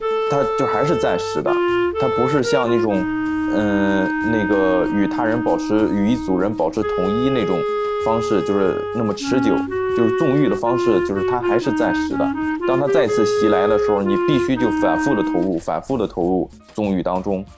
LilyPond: \new Staff \with { instrumentName = "clarinet" } { \time 4/4 \tempo 4 = 124 a'2. f'4 | a'4 ais'8 f'8 dis'2~ | dis'1~ | dis'2 gis'2~ |
gis'2. cis'4 | fis'2 f'4 fis'8 f'8 | dis'4 cis'8 dis'8 f'8 g'8 gis'4~ | gis'4 f'4 dis'2 | }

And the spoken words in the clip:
它就还是暂时的，它不是像那种，嗯，那个与他人保持与一组人保持统一那种方式，就是那么持久。就是纵欲的方式，就是它还是暂时的。当它再次袭来的时候，你必须就反复的投入，反复的投入纵欲当中。